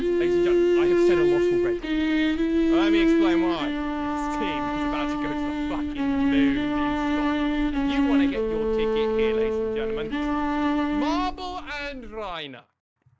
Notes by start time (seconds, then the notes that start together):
0.00 F4
1.83 D#4
2.37 E4
3.59 D4
5.96 C#4
6.55 D4
7.72 C#4
8.33 A3
10.10 D4